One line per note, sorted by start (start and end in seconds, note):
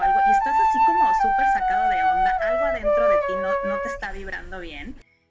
0.00 0.40 G5
0.40 1.19 A5
1.19 1.58 G5
1.58 2.38 F#5
2.38 2.78 E5
2.82 3.20 D5
3.20 4.01 C#5